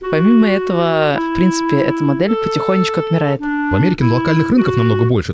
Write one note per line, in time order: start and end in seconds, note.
0.01 1.12 F#4
1.12 2.25 E4
2.25 3.38 A4
3.39 3.95 D4
3.98 4.54 E4
4.54 5.11 F#4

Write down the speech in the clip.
Помимо этого, в принципе, эта модель потихонечку отмирает. В Америке локальных рынков намного больше.